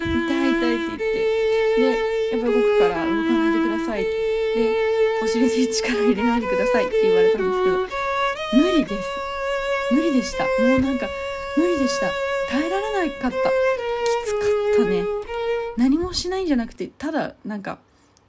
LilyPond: \new Staff \with { instrumentName = "violin" } { \time 4/4 \tempo 4 = 122 e'2 a'2~ | a'4 gis'4 e'2 | a'1 | gis'8 ais'8 b'4 a'4 fis'4 |
cis''4 dis''4 cis''2~ | cis''4 c''4 cis''2~ | cis''2. c''4 | ais'4 gis'2 ais'4 | }